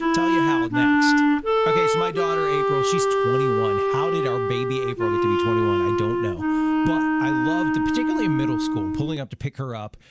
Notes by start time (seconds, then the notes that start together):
0.00 E4
0.70 D4
1.42 A4
2.13 G4
4.96 F4
6.35 D#4